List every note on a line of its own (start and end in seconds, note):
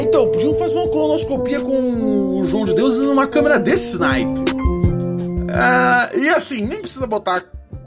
0.00 1.33 A3
1.35 1.99 B3
1.99 2.65 C4
2.65 3.31 A3
3.31 3.98 A#3
3.98 4.64 C4
4.64 5.98 F3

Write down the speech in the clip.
Então, podiam fazer uma colonoscopia com o João de Deus usando uma câmera desse naipe. Uh, e assim, nem precisa botar